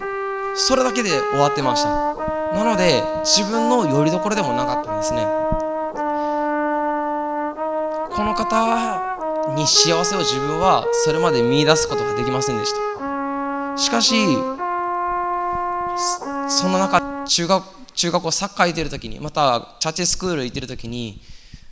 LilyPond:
\new Staff \with { instrumentName = "trombone" } { \time 4/4 \tempo 4 = 111 g'2 gis'4 d'4 | dis'2~ dis'8 d'8 dis'4 | d'4 dis'2 d'4~ | d'2 dis'4 f'4 |
fis'4 dis'4 gis'2 | ais'2 gis'2 | cis'2 c'4 f'4~ | f'2 cis'2 | }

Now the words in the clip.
それだけで終わってました。なので自分のよりどころでもなかったんですね。この方に幸せを自分はそれまで見出すことができませんでした。しかしそんな中中学中学校サッカー行ってる時にまたチャーチスクール行ってる時に